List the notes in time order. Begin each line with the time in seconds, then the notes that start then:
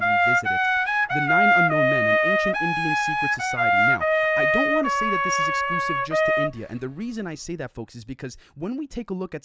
0.00 F5
0.44 F#5
0.86 G#5
1.09 F#5
1.28 F5
1.69 D#5
2.53 G#5
3.39 F#5
3.57 F5
3.99 D#5
4.83 C#5
6.10 D#5